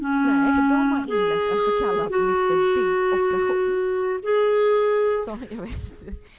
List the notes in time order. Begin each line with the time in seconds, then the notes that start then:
0.00 C#4
1.07 G#4
2.09 F#4
4.22 G#4